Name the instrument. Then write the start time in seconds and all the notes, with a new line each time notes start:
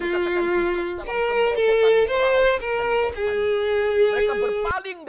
violin
0.00 F4
1.06 A#4
1.55 A4
2.07 C5
2.60 A#4
3.15 G#4